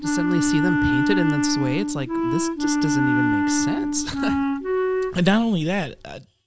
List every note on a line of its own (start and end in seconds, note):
0.00 2.05 D4
2.05 2.55 E4
2.55 4.09 D4
4.09 4.61 C#4
4.61 5.12 F#4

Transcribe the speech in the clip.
to suddenly see them painted in this way. It's like, this just doesn't even make sense. And not only that, uh,